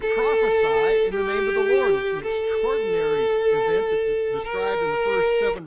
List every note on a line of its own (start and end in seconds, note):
0.02 1.11 A4
1.11 2.22 G4
2.22 4.44 A4
4.44 5.56 A#4